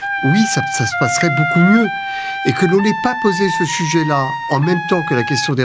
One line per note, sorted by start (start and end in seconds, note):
0.00 0.91 G5
0.91 1.83 F5
1.83 2.76 G5
2.77 3.67 A5
3.67 4.59 A#5
4.62 5.51 G#5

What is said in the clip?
oui, ça, se passerait beaucoup mieux. Et que l'on n'ait pas posé ce sujet-là en même temps que la question des